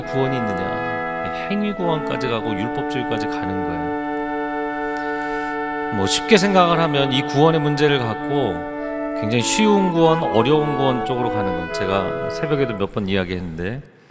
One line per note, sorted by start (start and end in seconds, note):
0.00 1.77 E3
0.00 1.75 B3
0.00 1.75 G#4
0.00 2.34 E5
1.75 2.35 A3
1.75 2.33 C#4
1.75 9.93 A4
2.35 8.17 D3
2.35 9.36 D4
2.35 8.75 F#5
8.17 9.34 D4
8.77 9.35 E5
9.36 9.93 C#4
9.36 11.10 E4
9.36 9.92 A5
9.92 10.50 B3
9.92 10.22 B4
9.92 10.50 G#5
10.22 10.49 G#4
10.49 11.07 A3
10.49 11.07 C#5
10.49 11.66 F#5
11.07 11.66 B3
11.07 11.66 D#4
11.07 12.82 B4
11.66 12.86 E3
11.66 12.83 G#4
11.66 12.82 E5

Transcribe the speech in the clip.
구원이 있느냐. 행위 구원까지 가고 율법주의까지 가는 거예요. 뭐 쉽게 생각을 하면 이 구원의 문제를 갖고 굉장히 쉬운 구원, 어려운 구원 쪽으로 가는 건 제가 새벽에도 몇번 이야기했는데